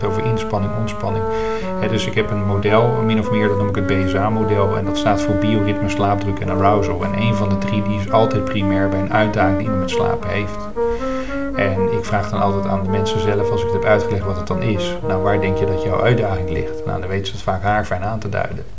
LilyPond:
\new Staff \with { instrumentName = "bassoon" } { \time 4/4 \tempo 4 = 112 a4 gis4 a4 fis4 | gis4 a4 b4 cis'4 | a4 d'2. | d4 g2 c'4 |
d'4 dis'8 d'8 c'8 ais8 gis4 | ais8 c'8 cis'8 c'8 ais8 gis8 g4 | a4 ais4. gis8 fis8 f8 | dis1 | }